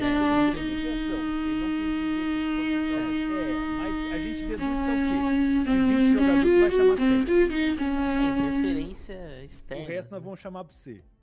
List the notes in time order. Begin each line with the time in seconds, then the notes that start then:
0.00 D4
0.56 D#4
4.59 C#4
5.65 C4
6.18 C#4
6.43 F4
6.69 F#4
6.98 C4
7.27 F4
7.50 D#4
7.78 C#4